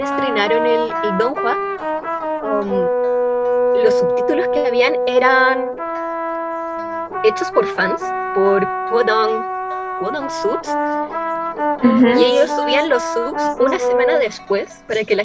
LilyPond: \new Staff \with { instrumentName = "trombone" } { \time 4/4 \tempo 4 = 135 cis'4 dis'4 e'4 g'4 | dis'8 e'8 dis'8 cis'8 b2~ | b1~ | b4 e'2. |
fis'4 g'8 e'8 fis'2~ | fis'2. e'4 | d'4 e'4 d'8 c'8 b4 | d'4 e'4 d'8 c'8 b4 | }